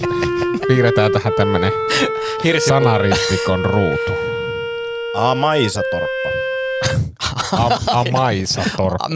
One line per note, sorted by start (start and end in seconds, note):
0.00 0.59 F4
0.59 1.21 G4
1.23 2.47 A4
2.48 5.73 A#4
5.74 6.98 C5